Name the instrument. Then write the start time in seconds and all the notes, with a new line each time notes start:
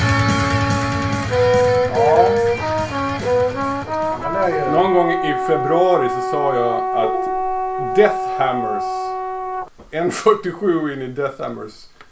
trombone
0.00 C#4
1.28 B3
1.92 A#3
2.60 D#4
2.89 C#4
3.23 B3
3.53 C#4
3.86 D#4
4.20 E4
4.50 F#4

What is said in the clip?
Ja. Ja men det är ju... Någon gång i februari så sa jag att Death Hammers N47 in i Death Hammers